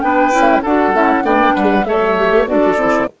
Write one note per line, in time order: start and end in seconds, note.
0.00 0.32 B3
0.00 0.31 D4
0.00 0.62 B4
0.00 0.61 G5
0.31 0.63 C#4
0.31 0.61 E4
0.62 0.93 D4
0.62 0.93 F#4
0.62 1.23 A4
0.62 1.25 F#5
0.93 1.24 C#4
0.93 1.23 E4
1.23 1.55 B3
1.23 1.84 D4
1.23 1.54 D5
1.23 1.55 G5
1.54 1.86 G3
1.54 1.84 B4
1.54 1.84 F#5
1.84 2.48 A3
1.84 2.16 A4
1.84 2.49 C#5
1.84 2.45 E5
2.17 2.46 G4
2.46 2.77 D4
2.46 2.76 F#4
2.46 3.07 A4
2.46 3.07 D5
2.77 3.07 C4
2.77 3.07 E4